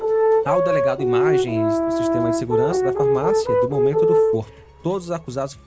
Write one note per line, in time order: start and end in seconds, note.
0.00 0.45 A4
0.45 0.95 C#5
0.98 1.46 F#4
1.46 2.45 E4
2.49 2.71 A4
2.71 2.95 F#4
2.95 3.20 G#4
3.22 3.45 A4
3.45 3.70 B4
3.70 3.92 G#4
3.92 4.42 A4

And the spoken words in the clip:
ao delegado imagens do sistema de segurança da farmácia do momento do furto. Todos os acusados